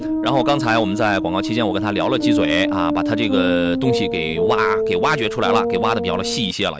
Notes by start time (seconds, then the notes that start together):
0.00 D#4
2.19 D4
3.28 C4
3.82 A#3
4.34 A3
5.42 A#3